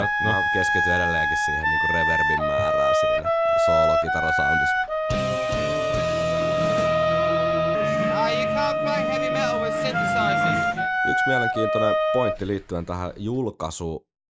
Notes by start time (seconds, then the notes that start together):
0.00 G#5
1.62 A5
2.38 D#5
3.23 E5
4.05 F#5
4.87 D#5
9.93 F5
10.75 F#5
11.54 D#5